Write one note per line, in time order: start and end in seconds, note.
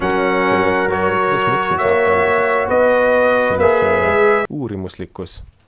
0.00 1.79 F#3
0.00 0.89 C#4
0.00 1.78 A#4
0.00 0.90 F#5
0.89 3.57 F#4
0.89 1.77 C#5
1.77 2.68 A#3
1.77 2.67 C#5
1.77 2.67 E5
2.67 3.57 B3
2.67 4.45 B4
2.67 3.59 D#5
3.57 4.02 A#3
3.57 4.45 G#4
3.57 4.45 E5
4.04 4.45 G#3